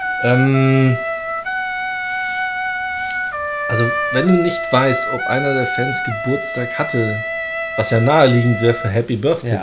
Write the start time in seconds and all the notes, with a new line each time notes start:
0.00 F#5
0.52 E5
1.44 F#5
3.31 D5
4.26 E5
5.18 F#5
6.10 E5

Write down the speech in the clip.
Ähm, also, wenn du nicht weißt, ob einer der Fans Geburtstag hatte, was ja naheliegend wäre für Happy Birthday Ja.